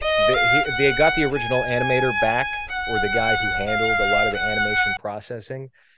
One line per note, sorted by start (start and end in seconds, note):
0.01 0.34 D#5
0.34 0.64 F5
0.64 1.31 F#5
1.34 2.68 G#5
2.68 3.66 F#5
3.66 4.33 F5
4.34 4.97 F#5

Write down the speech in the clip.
They, he, they got the original animator back, or the guy who handled a lot of the animation processing,